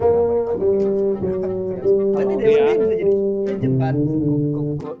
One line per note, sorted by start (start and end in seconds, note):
0.00 0.58 A#3
0.59 1.19 G3
1.21 1.81 F#3
1.83 2.41 G3
2.41 3.00 A3
3.00 3.60 G3
3.61 3.90 C3
3.90 4.05 D3
4.05 4.19 D#3
4.19 4.79 D3